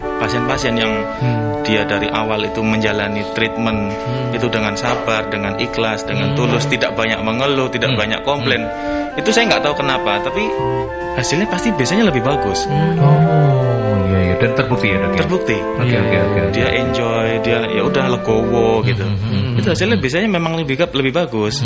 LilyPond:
<<
  \new Staff \with { instrumentName = "flute" } { \time 4/4 \tempo 4 = 102 d''4 e''4 fis''2 | e''1~ | e''1~ | e''2~ e''8 f''4 g''8~ |
g''8 a''4 ais''4 a''4.~ | a''8 g''4. f''4 e''4~ | e''4 d''4 c''4 d''4 | e''2 d''2 | }
  \new Staff \with { instrumentName = "horn" } { \time 4/4 a'1~ | a'1~ | a'1~ | a'2.~ a'8 c''8~ |
c''2.~ c''8 d''8~ | d''4. b'8 c''8 d''4 c''16 b'16 | c''4 b'4 a'4 g'4~ | g'4 a'2 g'4 | }
  \new Staff \with { instrumentName = "horn" } { \time 4/4 fis'4 cis'4 d'2 | cis'1~ | cis'1~ | cis'2~ cis'8 d'4 e'8~ |
e'8 f'4 g'4 f'4.~ | f'8 g'2.~ g'8~ | g'4. f'8 e'4 d'4 | c'2 a4 b4 | }
  \new Staff \with { instrumentName = "cello" } { \time 4/4 d'4 a4 d2 | a1~ | a1~ | a2~ a8 d'4 c'8~ |
c'8 f'4 e'4 f'8 e'8 d'8 | c'8 b4 g8 a8 b8 c'4 | c4 g4 a4 b4 | c'4 a4 fis4 g4 | }
>>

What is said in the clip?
pasien-pasien yang Hmm. dia dari awal itu menjalani treatment itu dengan sabar, dengan ikhlas, dengan tulus, tidak banyak mengeluh, tidak Hmm. banyak komplain. Itu saya nggak tahu kenapa, tapi hasilnya pasti biasanya lebih bagus. Hmm. Oh, iya iya dan terbukti ya, Dok ya? Terbukti. Oke Iya, oke iya, oke. iya. Dia enjoy, dia ya udah legowo gitu. hmm, Itu hasilnya biasanya memang lebih lebih bagus.